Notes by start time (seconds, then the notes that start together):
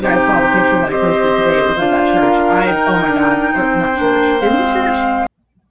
0.00 C3 D#4 G4 C5
0.88 C4 G4 C5 D#5
1.76 D4 F4 F5
2.20 A#4
2.64 D#4 G5
3.07 D4
3.53 C4 C5
3.94 A#3 D4
4.40 G#3 C4 F5